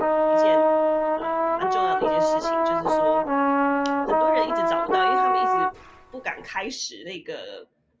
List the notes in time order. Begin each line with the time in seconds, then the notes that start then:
0.00 D#4
1.20 E4
1.60 F#4
2.03 D#4
2.42 E4
2.88 D#4
3.25 C#4
4.09 D#4
4.48 E4
4.91 F#4